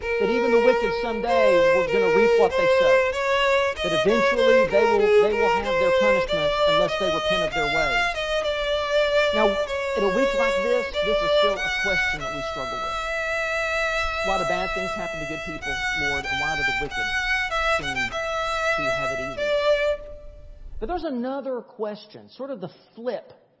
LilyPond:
\new Staff \with { instrumentName = "violin" } { \time 4/4 \tempo 4 = 96 ais'2 c''4 ais'4 | c''4 cis''4 dis''8 cis''8 c''8 ais'8 | gis'8 ais'8 c''4 d''4 dis''4 | f''4 dis''8 d''2 cis''8~ |
cis''4. d''4 fis''4 e''8~ | e''1~ | e''4 fis''4 g''4 fis''4 | e''8 fis''16 g''16 e''2 d''4 | }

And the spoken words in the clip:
that even the wicked someday were going to reap what they sow that eventually they will, they will have their punishment unless they repent of their ways. Now, in a week like this, this is still a question that we struggle with. Why do bad things happen to good people, Lord, and why do the wicked seem to have it easy? But there's another question, sort of the flip